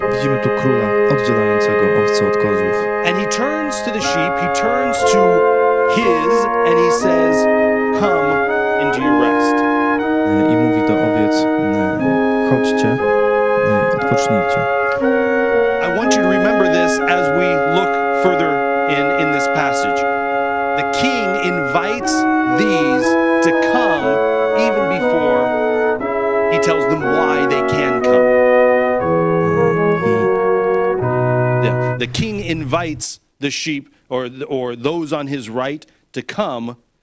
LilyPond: <<
  \new Staff \with { instrumentName = "trumpet" } { \time 4/4 \tempo 4 = 60 dis''1 | f''2 cis''4 dis''4 | f''8 fis''8 gis''4 fis''2 | gis''2 f''4 fis''4 |
gis''4 f''2.~ | f''2 fis''4 gis''4 | fis''2 e''4 fis''8 e''8 | dis''4 cis''2 b'4 | }
  \new Staff \with { instrumentName = "horn" } { \time 4/4 c''1 | cis''4 c''4 ais'4 gis'4~ | gis'4 ais'2. | gis'4 c''4 cis''2 |
dis''4 cis''2.~ | cis''2~ cis''8 b'4. | cis''4 b'8 a'8 gis'4 fis'4~ | fis'4 gis'4 fis'2 | }
  \new Staff \with { instrumentName = "trombone" } { \time 4/4 gis'1~ | gis'4 f'2 dis'4 | cis'8 dis'8 f'4 dis'2~ | dis'4 gis'2 ais'4 |
gis'1~ | gis'2 fis'4 e'8 dis'8 | e'8 dis'16 cis'16 dis'4 e'4 cis'4 | b4. ais16 gis16 ais4 dis'4 | }
  \new Staff \with { instrumentName = "tuba" } { \time 4/4 gis1 | cis'4 a4 ais4 c'4 | cis'4 d'4 dis'2 | c'4 gis4 cis'4 c'8 ais8 |
c'4 cis'2.~ | cis'2 dis'4 e'4 | a4 b4 cis'4 ais4 | b4 e4 fis4 b,4 | }
>>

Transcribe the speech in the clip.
Widzimy tu króla oddzielającego owce od kozłów. And he turns to the sheep, he turns to his, and he says, Come into your rest. E, I mówi do owiec, e, chodźcie i odpocznijcie. I want you to remember this as we look further in, in this passage. The king invites these to come even before he tells them why they can come. Uh, e, I Yeah, the king invites the sheep or, or those on his right to come